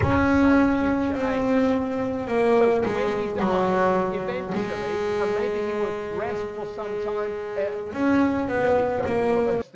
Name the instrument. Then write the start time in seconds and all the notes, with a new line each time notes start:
double bass
0.02 C#4
1.14 C4
2.27 A#3
2.85 G#3
3.40 F#3
4.54 G#3
7.92 C#4
8.48 B3
9.06 A#3